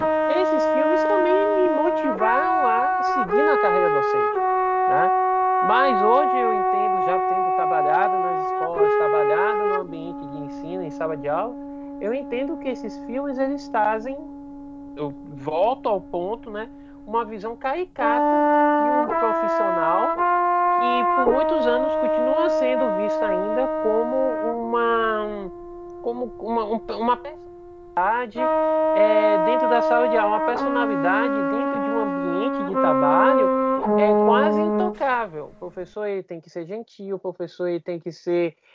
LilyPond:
\new Staff \with { instrumentName = "trombone" } { \time 4/4 \tempo 4 = 55 dis'2 fis'4 gis'4 | fis'1 | gis'4 cis'2.~ | cis'1~ |
cis'8 d'4 e'4 f'4 dis'8~ | dis'2~ dis'8 f'4.~ | f'2 dis'2 | cis'2 c'4 gis4 | }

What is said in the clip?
esses filmes também me motivaram a seguir na carreira docente. Né? Mas hoje eu entendo, já tendo trabalhado nas escolas, trabalhado no ambiente de ensino, em sala de aula, eu entendo que esses filmes eles trazem, eu volto ao ponto, né, uma visão caricata de um profissional que por muitos anos continua sendo visto ainda como uma como uma, uma personalidade é, dentro da sala de aula, uma personalidade dentro de um ambiente de trabalho é quase intocável. O professor ele tem que ser gentil, o professor ele tem que ser